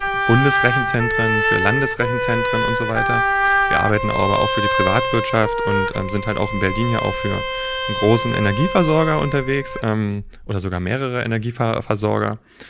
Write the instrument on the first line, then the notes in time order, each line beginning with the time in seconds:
oboe
0.00 G4
0.97 A4
1.99 B4
2.94 G4
3.92 C5
5.41 A#4
5.92 C5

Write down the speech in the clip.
Bundesrechenzentren, für Landesrechenzentren und so weiter. Wir arbeiten aber auch für die Privatwirtschaft und ähm, sind halt auch in Berlin hier auch für einen großen Energieversorger unterwegs ähm, oder sogar mehrere Energieversorger